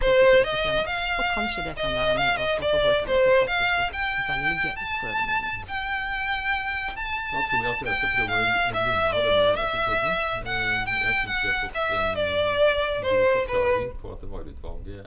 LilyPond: \new Staff \with { instrumentName = "violin" } { \time 4/4 \tempo 4 = 138 c''4 dis''4 f''2 | dis''4 f''8 dis''8 d''4 c''4 | f''4 g''2 a''4~ | a''4 g''2. |
a''2 g''4 f''4 | e''4 d''4 e''2 | fis''4 g''4 fis''4 e''4 | d''2 c''4 b'4 | }